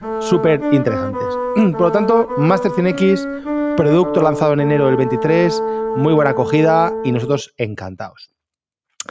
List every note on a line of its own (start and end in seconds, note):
0.01 0.58 A3
0.59 0.86 D4
0.86 1.11 C4
1.11 1.69 B3
1.72 2.26 A3
2.26 2.84 B3
2.84 3.41 C#4
3.44 3.99 D4
3.99 4.56 D3
4.56 7.41 A3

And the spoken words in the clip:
súper interesantes. Por lo tanto, Master 100X, producto lanzado en enero del 23, muy buena acogida y nosotros encantados.